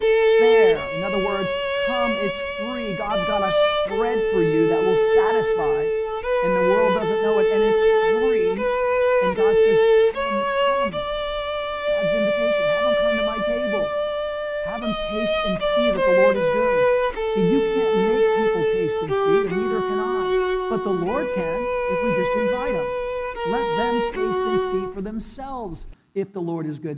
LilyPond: \new Staff \with { instrumentName = "violin" } { \time 4/4 \tempo 4 = 77 a'4 cis''2. | d''4 a'2. | b'4 a'2 b'4 | a'4 cis''4 d''2~ |
d''2. dis''4 | d''8 c''8 b'4 a'2~ | a'8 g'8 fis'2 b'4~ | b'2 ais'4 fis'4 | }